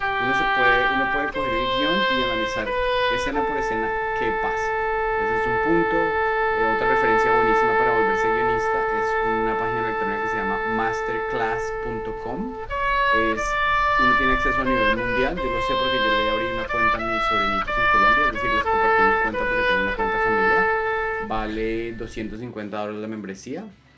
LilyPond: \new Staff \with { instrumentName = "oboe" } { \time 4/4 \tempo 4 = 90 g'2 c''2 | b'4 a'2.~ | a'1~ | a'1~ |
a'2. cis''4 | d''2 c''8 b'8 c''4~ | c''4 d''8 e''4 d''4 cis''8 | a'4 b'4 a'2 | }